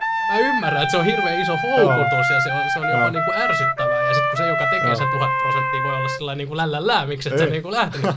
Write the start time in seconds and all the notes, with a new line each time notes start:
0.00 A5
0.61 G5
1.88 F5
2.48 G5
2.81 F5
3.14 E5
3.77 D5
4.35 E5
4.98 C5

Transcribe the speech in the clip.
mä ymmärrän, että se on hirveän iso houkutus Joo. ja se on, se on jopa niin kuin ärsyttävää. Ja sitten kun se, joka tekee Joo. sen tuhat prosenttia, voi olla sillä niin kuin lällällää, miksi et sä niin kuin lähtenyt